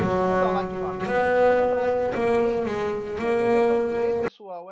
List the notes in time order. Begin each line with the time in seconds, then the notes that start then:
0.00 F#3
1.06 B3
2.14 A#3
2.65 G#3
3.19 A#3